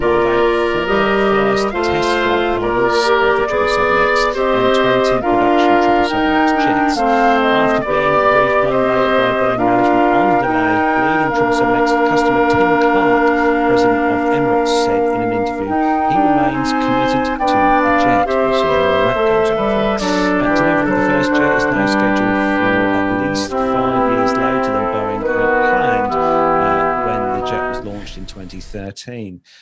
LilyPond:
<<
  \new Staff \with { instrumentName = "flute" } { \time 4/4 \tempo 4 = 69 d''4 dis''4 f''4 d''4~ | d''4 dis''4 f''4 g''4 | f''8 dis''8 d''4 dis''4 f''4 | g''4 f''2.~ |
f''2 g''4 gis''4 | g''8 f''8 e''2 d''4 | c''4 b'2 g'4~ | g'8 a'8 b'4 g'4 fis'4 | }
  \new Staff \with { instrumentName = "oboe" } { \time 4/4 ais'2 c''4 ais'4 | d''4 c''4 ais'2 | c''4 d''4 c''4 ais'4~ | ais'1~ |
ais'2. c''4 | d''4 c''4. b'8 a'8 g'8 | a'8 fis'8 g'2 e'4~ | e'4 fis'4 e'4. dis'8 | }
  \new Staff \with { instrumentName = "clarinet" } { \time 4/4 f'4 g'4 f'4. g'8 | gis'4 g'4 f'4 dis'8 d'8 | c'4 g'2 f'4 | dis'4 d'2.~ |
d'2 dis'2 | d'4 g'4 a'4 d'4~ | d'2. c'4~ | c'4 b2. | }
  \new Staff \with { instrumentName = "bassoon" } { \time 4/4 ais4 g4 a4 ais4 | b4 c'4 d'4 dis'4 | a4 b4 c'4 d'4 | dis'4 ais2.~ |
ais2 dis'8 d'8 c'4 | b4 c'8 b8 a8 g8 fis8 e8 | fis8 d8 g4 g,4 c'8 b8 | c'4 dis4 e4 b,4 | }
>>